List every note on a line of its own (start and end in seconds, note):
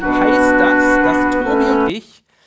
0.00 0.99 B2
0.00 1.43 D4
0.00 1.90 F#4
0.00 1.90 B4
0.99 1.43 B3
1.43 1.90 A3
1.43 1.90 C#4